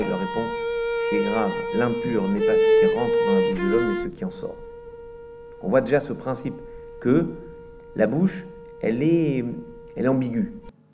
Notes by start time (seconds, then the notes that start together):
0.00 A#4
2.38 A4
2.96 A#4
3.57 F4
4.16 A#4